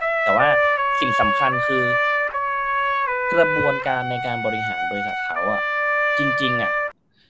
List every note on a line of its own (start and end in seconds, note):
0.00 0.38 E5
0.38 0.77 D5
0.77 1.52 C#5
1.52 2.29 D5
2.33 3.06 C#5
3.06 3.83 B4
3.84 5.35 F#5
5.35 6.89 D5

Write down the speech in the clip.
แต่ว่าสิ่งสำคัญคือกระบวนการในการบริหารบริษัทเขาอะจริง ๆอะ